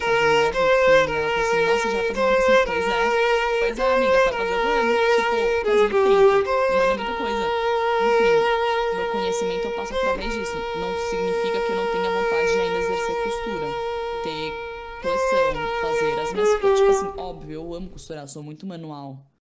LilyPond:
\new Staff \with { instrumentName = "violin" } { \time 4/4 \tempo 4 = 112 ais'4 c''4 ais'2 | c''4 ais'2 c''4 | ais'2~ ais'8 gis'8 g'4 | c''4 ais'2.~ |
ais'2~ ais'8 c''8 ais'4~ | ais'1~ | ais'1 | c''4 ais'4. gis'8 g'4 | }